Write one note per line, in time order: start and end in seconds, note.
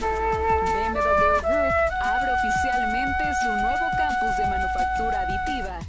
0.01 0.94 A4
0.94 1.41 D5
1.42 1.89 E5
1.89 5.67 F#5